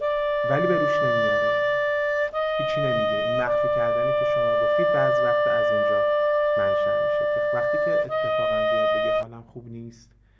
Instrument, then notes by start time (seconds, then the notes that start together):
clarinet
0.00 D5
2.31 D#5
3.46 D5
8.08 D#5